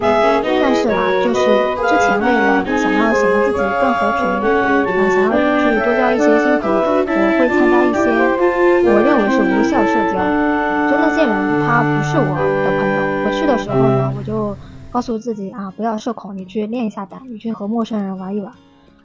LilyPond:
<<
  \new Staff \with { instrumentName = "clarinet" } { \time 4/4 \tempo 4 = 136 e''4 dis''4 cis''4 dis''4 | f''4 fis''4 gis''2 | f''2 fis''4 a''4 | g''2 fis''4 e''4 |
a''2 g''4 a''4 | g''2 a''4 fis''4~ | fis''1 | g''2. e''4 | }
  \new Staff \with { instrumentName = "saxophone" } { \time 4/4 gis'4 fis'8 gis'8 ais'4 b'4~ | b'4 ais'4 gis'4 c''4 | cis''1 | d''4 e''4 d''4 b'4 |
e''4 d''4. c''4. | d''4 c''8 ais'8 a'2~ | a'1 | b'2. g'4 | }
  \new Staff \with { instrumentName = "viola" } { \time 4/4 b8 cis'8 dis'8 e'8 fis'2 | gis'4 cis'4 dis'4 gis'4~ | gis'2 cis'4 fis'4 | d'4 a'2 g'8 fis'8 |
e'4 f'4 g'4 f'4~ | f'8 e'16 d'16 e'2 d'4~ | d'1~ | d'2. c'4 | }
  \new Staff \with { instrumentName = "tuba" } { \time 4/4 gis8 ais8 b4 fis4 b4 | ais8 gis8 ais4 c'4 gis4 | cis'4. b8 a8 gis8 fis4 | b4 cis'4 d'4 e'8 d'8 |
cis'4 d'4 e'4 f'4 | ais4 c'4 cis'4 d'4~ | d'2 d2 | g2. c4 | }
>>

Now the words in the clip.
但是啊，就是之前为了想要显得自己更合群，嗯、想要去多交一些新朋友，我会参加一些我认为是无效社交。就那些人，他不是我的朋友。我去的时候呢，我就告诉自己啊，不要社恐，你去练一下胆，你去和陌生人玩一玩。